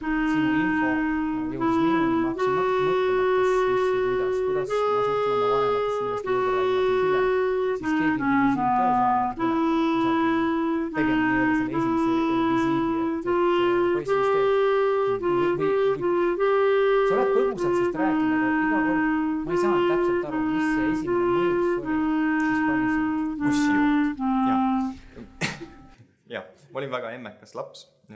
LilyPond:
\new Staff \with { instrumentName = "clarinet" } { \time 4/4 \tempo 4 = 77 dis'2 e'4 fis'4~ | fis'2 gis'2 | fis'2 dis'8 cis'8 b4 | e'2 dis'4 e'4~ |
e'4 f'4 g'4. f'8 | g'8 f'8 g'4. f'8 dis'4~ | dis'4 f'4 dis'4 f'4 | dis'2 d'4 c'4 | }